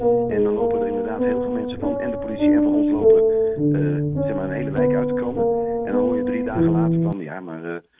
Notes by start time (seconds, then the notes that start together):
0.00 A#3
0.29 G#3
0.59 A#3
1.18 B3
1.82 C#4
2.39 D4
3.00 A3
3.56 D3
4.15 C#4
4.75 B3
5.36 A#3
5.91 B3
6.55 E3